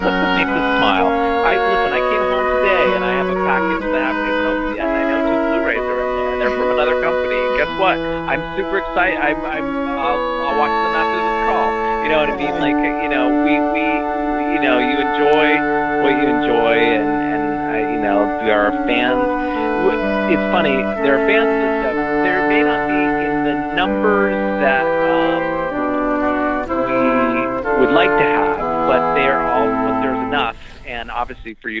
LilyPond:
<<
  \new Staff \with { instrumentName = "flute" } { \time 4/4 \tempo 4 = 63 fis''4 f''4 dis''4 cis''4 | b'4 e''4 dis''2 | gis''2. a''4~ | a''4 fis''2.~ |
fis''1~ | fis''4 e''2 fis''4~ | fis''4 b'4. c''8 d''4 | c''4 a'4 gis'4 a'4 | }
  \new Staff \with { instrumentName = "oboe" } { \time 4/4 ais'8 b'8 cis''4. b'4 ais'8 | b'4 gis'8 ais'8 b'2~ | b'2 cis''2~ | cis''4 a'2.~ |
a'1 | b'2 a'2~ | a'4 g'2~ g'8 fis'8 | e'4 f'4 e'2 | }
  \new Staff \with { instrumentName = "clarinet" } { \time 4/4 cis'4. fis'2~ fis'16 e'16 | dis'4 e'4 fis'2 | e'1~ | e'4 d'2.~ |
d'1~ | d'2 cis'4 d'4~ | d'2 e'4 d'4 | e'4 d'4 b4 c'4 | }
  \new Staff \with { instrumentName = "bassoon" } { \time 4/4 fis8 gis8 ais4 b4 fis4 | gis4 cis'4 b2 | e4 e'8 dis'8 cis'8 b8 a4~ | a4 d'2. |
d2. d'8 cis'8 | b8 a8 g4 a4 d4~ | d4 g4 e4 b,4 | c4 d4 e4 a,4 | }
>>